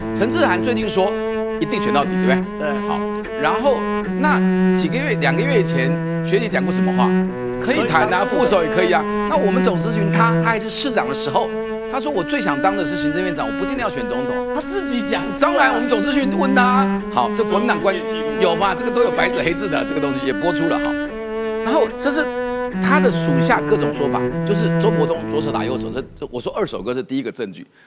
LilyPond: \new Staff \with { instrumentName = "cello" } { \time 4/4 \tempo 4 = 74 a,4 a4 gis8 fis8 gis4 | a8 gis8 fis4 e2 | fis4 b,4 b8 a8 gis8 fis8 | e4 a2 d'4~ |
d'8 cis'8 b4 cis'4 d'4 | g4 gis4 a4 b4 | cis'4 d'4 a4 b4 | fis8 e8 d8 b,8 e4 a,4 | }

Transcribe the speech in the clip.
陈志涵最近说一定选到底，对不对？对。好，然后那几个月两个月以前，学姐讲过什么话？可以谈啊，副手也可以啊。那我们总咨询他，他还是市长的时候。他说：“我最想当的是行政院长，我不是一定要选总统。”他自己讲。当然，我们总咨询问他，好，这国民党官有吧？这个都有白纸黑字的，这个东西也播出了。好，然后这是他的属下各种说法，就是周伯通左手打右手，这这我说二手歌是第一个证据。